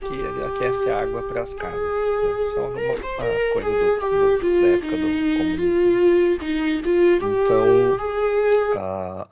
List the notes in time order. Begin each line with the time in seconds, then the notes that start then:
0.01 G4
1.57 G#4
2.76 A#4
3.03 C5
3.21 A#4
3.62 G#4
4.00 G4
4.41 F4
4.82 D#4
5.57 F4
6.41 D#4
6.84 F4
7.20 G4
7.98 G#4